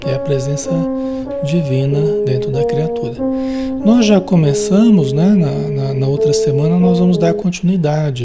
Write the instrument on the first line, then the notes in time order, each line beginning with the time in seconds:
tuba
0.01 C#4
0.64 C4
1.26 C#4
1.90 G#3
2.53 A#3
3.18 C4
3.80 C#4
4.41 G#3
6.16 A3
6.80 A#3
7.12 G#3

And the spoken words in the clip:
é a presença divina dentro da criatura. Nós já começamos, né? Na, na, na outra semana nós vamos dar continuidade.